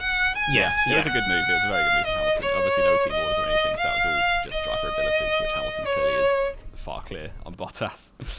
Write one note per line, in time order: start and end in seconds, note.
0.00 0.34 F#5
0.34 1.03 G#5
1.05 1.72 F#5
1.72 2.04 F5
2.04 2.38 D#5
2.42 3.09 C#5
3.09 3.76 D#5
3.76 4.45 F5
4.50 5.85 D#5
5.85 6.54 C#5